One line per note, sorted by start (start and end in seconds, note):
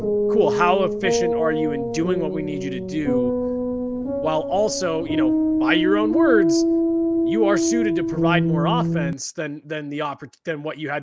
0.00 1.02 G#3
1.03 2.02 A#3
2.02 3.04 F#3
3.05 4.04 B3
4.04 5.06 C#4
5.08 6.10 D#4
6.10 8.13 E4
8.13 9.13 E3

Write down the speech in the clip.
cool how efficient are you in doing what we need you to do while also you know by your own words you are suited to provide more offense than than the oppor- than what you had